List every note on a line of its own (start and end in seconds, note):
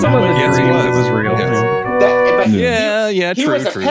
0.00 1.25 B2
0.00 1.23 D4
0.00 1.21 F#4
0.00 1.23 B4
1.23 1.85 F#3
1.23 2.44 F#4
1.23 1.85 A#4
1.23 1.83 C#5
1.84 2.44 B3
1.84 2.44 B4
1.84 2.44 D5